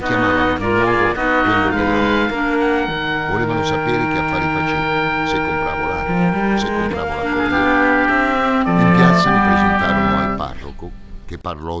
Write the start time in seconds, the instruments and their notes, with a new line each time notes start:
0.00 cello B3, clarinet D#4, oboe F#4 D#5
0.57 cello A#3, clarinet F4, oboe A#4 D5
0.85 oboe G#4
1.15 cello B3, clarinet D#4, oboe F#4 D#5
1.47 cello A#3
1.71 cello G#3, oboe B4 F5
2.30 cello A#3, clarinet D4, oboe A#4
2.59 oboe F#5
2.87 cello D#3, clarinet D#4
3.49 oboe G5
6.08 cello F3
6.33 cello G3
6.61 cello G#3
6.93 cello A#3, oboe F5
7.22 clarinet D4
7.37 oboe G#4
7.50 cello B3, oboe G4
8.08 cello C4, oboe E5
8.40 clarinet C4
8.65 cello F3, oboe A4 D5
8.95 clarinet B3
9.08 clarinet A3
9.23 cello G3, clarinet B3, oboe G4
9.80 cello C3, clarinet G3, oboe E5